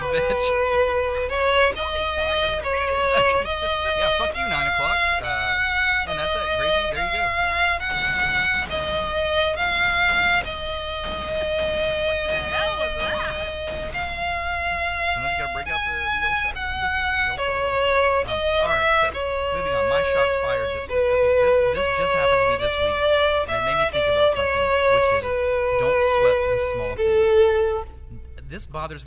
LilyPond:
\new Staff \with { instrumentName = "violin" } { \time 4/4 \tempo 4 = 69 b'4. cis''8 dis''4 cis''4 | dis''4 f''4 fis''4 dis''4 | f''4 fis''4 dis''4 f''4 | dis''1 |
f''2 gis''4 fis''4 | cis''4 dis''8 e''8 cis''2 | b'4 cis''4 d''4 e''8 d''8 | cis''4 b'2 a'4 | }